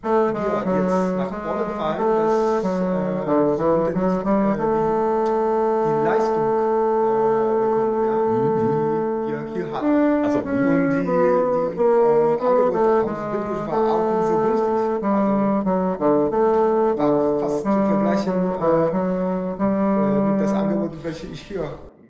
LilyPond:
\new Staff \with { instrumentName = "bassoon" } { \time 4/4 \tempo 4 = 92 a8 gis8 fis4 gis4 a4 | fis4 d8 e8 fis8 g8 a4~ | a1~ | a2. d'4 |
cis'4 b4 ais4 b8 a8 | gis4 a2 g4 | fis8 d8 a4 d4 g4 | fis8 e8 fis4 g2 | }